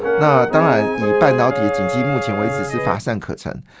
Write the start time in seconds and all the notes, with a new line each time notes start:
0.00 A#3 C#4 A#4 F#5
0.48 C4 D#4 G#4 G#5
0.98 G#3 G#4 C5
1.47 C#4 C#5 F5
2.45 C#3
2.69 B4 D#5